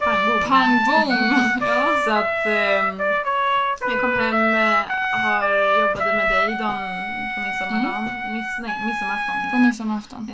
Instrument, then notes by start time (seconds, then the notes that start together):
trumpet
0.00 D5
0.53 A5
1.08 F#5
1.60 D5
2.14 E5
2.98 D5
3.24 C#5
3.81 B4
4.31 E5
4.88 F#5
5.40 D5
5.99 E5
6.48 F#5
8.66 G#5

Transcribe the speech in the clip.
Pang bom. Pang bom! Ja. Så att ehm, jag kom hem, eh, har jobbade med dig dagen på midsommardagen. Miss, nej, midsommarafton heter På midsommarafton.